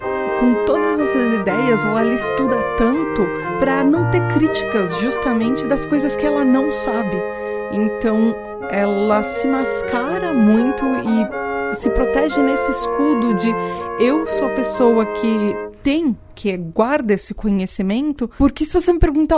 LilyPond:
<<
  \new Staff \with { instrumentName = "trumpet" } { \time 4/4 \tempo 4 = 122 c''4. d''8 dis''4 f''4 | dis''4 d''4 c''2 | ais'4 dis''4 d''4 dis''4~ | dis''1~ |
dis''4. f''2~ f''8 | fis''8 gis''2 fis''8 f''4 | dis''4 f''4 cis''4 c''4 | cis''4 dis''4 c''2 | }
  \new Staff \with { instrumentName = "horn" } { \time 4/4 g'4 gis'4 ais'2~ | ais'8 c''4 ais'4. a'4 | f'4 ais'2. | c''1~ |
c''4. cis''2~ cis''8~ | cis''4. c''8 cis''8 dis''8 gis'4 | ais'4 c''4 ais'4 a'4 | ais'2 gis'2 | }
  \new Staff \with { instrumentName = "trombone" } { \time 4/4 dis'4. f'8 g'4 f'4 | g'8 f'4. g'4 f'8 dis'8 | d'4 dis'8 g'8 f'16 g'16 f'8 g'4 | gis'1~ |
gis'2. ais'4~ | ais'8 gis'4 fis'8 f'8 dis'8 cis'4 | ais4 f'2.~ | f'4 dis'2. | }
  \new Staff \with { instrumentName = "tuba" } { \time 4/4 c'8 ais8 gis4 g4 d4 | g8 a8 ais4 dis4 f4 | ais,4 g4 ais4 dis4 | gis1~ |
gis4. cis'4 c'8 ais8 gis8 | fis8 f8 fis8 gis8 ais8 c'8 cis'4 | g4 a4 ais4 f4 | ais8 gis8 g4 gis2 | }
>>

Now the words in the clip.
com todas essas ideias ou ela estuda tanto para não ter críticas justamente das coisas que ela não sabe. Então, ela se mascara muito e se protege nesse escudo de eu sou a pessoa que tem, que guarda esse conhecimento, porque se você me perguntar